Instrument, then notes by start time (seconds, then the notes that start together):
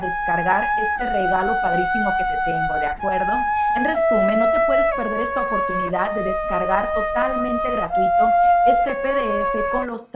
flute
0.00 G#5
0.97 F#5
2.99 G#5
3.93 E5
4.91 C#5
5.91 D#5
7.89 F5
8.86 C#5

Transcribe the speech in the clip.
descargar este regalo padrísimo que te tengo, ¿de acuerdo? En resumen, no te puedes perder esta oportunidad de descargar totalmente gratuito ese PDF con los